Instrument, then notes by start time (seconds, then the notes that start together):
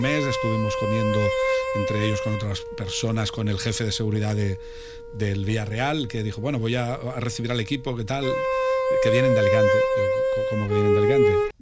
violin
0.00 C5
2.44 A#4
8.22 C5
10.68 G#4